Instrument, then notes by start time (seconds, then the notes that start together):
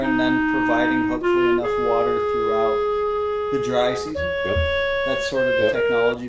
clarinet
0.01 D#4
1.20 F4
1.61 G#4
4.14 C#5
5.33 C5
5.73 A#4